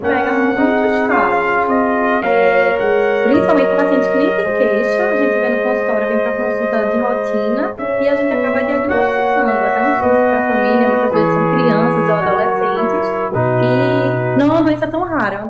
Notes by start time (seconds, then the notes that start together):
0.00 A#3 C#4 A#4 F#5
0.57 C4 D#4 G#4
1.09 C#4 F4 F5
1.66 C4 D#5
2.22 A#3 A#4 C#5 F5
2.78 G#3 F#5
3.33 F#3 D#5
4.44 G#3 G#4 C5
7.77 C#4 C#5 E5
8.30 B3
8.88 A#3 F#4 F#5
9.47 E5
9.99 B3 B4 D#5
11.11 E3 G#4 C#5
12.21 F#3 F#4 A#4
12.76 E4
13.33 B2 D#4 F#4 B4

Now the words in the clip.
pega muitos casos. É, principalmente pacientes que nem têm queixa, a gente vê no consultório, vem para consulta de rotina e a gente acaba diagnosticando, até um susto para a família, muitas vezes são crianças ou adolescentes, e não é uma doença tão rara, é uma